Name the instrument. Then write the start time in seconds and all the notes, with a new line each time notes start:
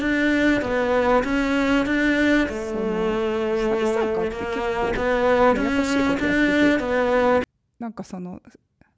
cello
0.00 D4
0.61 B3
1.23 C#4
1.86 D4
2.48 A3
4.31 A#3
4.96 B3
5.56 C#4
6.19 D4
6.79 B3